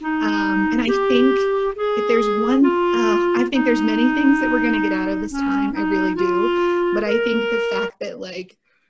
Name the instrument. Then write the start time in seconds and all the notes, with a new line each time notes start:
clarinet
0.00 D#4
0.85 G4
1.75 G#4
2.61 F4
3.52 D#4
5.29 C#4
5.72 D#4
6.15 F4
7.04 A#4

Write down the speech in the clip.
Um, and I think if there's one, uh, I think there's many things that we're going to get out of this time. I really do. But I think the fact that like